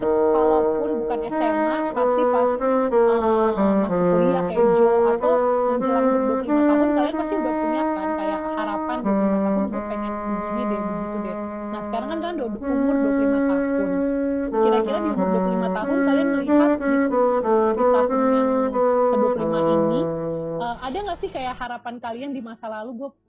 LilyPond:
\new Staff \with { instrumentName = "bassoon" } { \time 4/4 \tempo 4 = 93 dis2 dis'4 b4 | c'8 ais8 a8 g8 f4 ais4 | b4 c'4 d'4 dis'4~ | dis'2 g4 gis4~ |
gis2.~ gis8 cis'8~ | cis'2~ cis'8 a8 gis8 fis8~ | fis8 cis'4 d'8 cis'8 b8 a8 b8 | c'4 b4 e2 | }